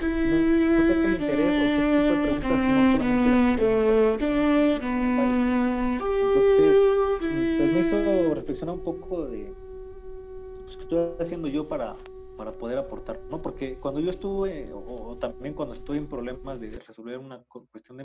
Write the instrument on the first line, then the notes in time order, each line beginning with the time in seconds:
viola
0.00 E4
1.19 D4
2.42 C4
3.00 B3
3.58 A3
4.19 D4
4.80 B3
5.99 G4
7.20 E4
8.39 F#4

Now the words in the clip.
y noté que el interés o que este tipo de preguntas no solamente las tenían unas cuantas personas, sino que las tenían varias. Entonces, pues me hizo reflexionar un poco de, pues, qué estoy haciendo yo para, para poder aportar, ¿no? Porque cuando yo estuve, o, también cuando estoy en problemas de resolver una cuestión de